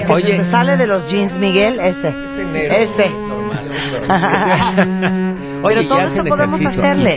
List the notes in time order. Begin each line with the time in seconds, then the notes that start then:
0.00 F3
0.85 A#3
1.29 C4
1.76 C#4
2.68 G#3
3.55 C#3
4.47 F#3
5.37 C#3
6.21 F#3